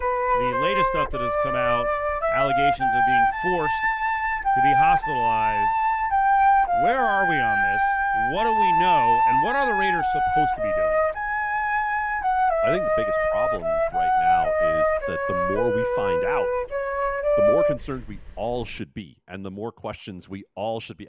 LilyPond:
\new Staff \with { instrumentName = "flute" } { \time 4/4 \tempo 4 = 108 b'4 c''4 d''2 | e''8 f''8 g''4 a''2 | g''4 a''2 g''4 | f''8 g''2~ g''8 a''4~ |
a''4 gis''4 fis''4 dis''4 | gis''2 fis''8 e''8 dis''4~ | dis''8 e''8 fis''4 dis''4 cis''4 | b'2 cis''4 d''4 | }